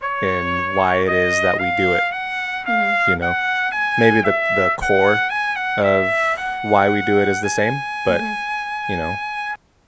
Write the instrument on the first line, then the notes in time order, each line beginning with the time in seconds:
trumpet
0.01 C#5
1.06 D#5
1.59 F5
2.11 F#5
2.65 F5
3.21 F#5
3.71 G#5
4.23 E5
4.81 F#5
5.30 G#5
5.56 F#5
5.83 E5
6.37 F#5
7.43 G#5